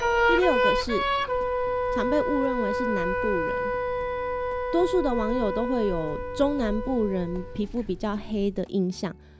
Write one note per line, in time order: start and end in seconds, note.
0.00 0.41 A#4
0.41 0.83 B4
0.88 1.28 C#5
1.28 7.62 B4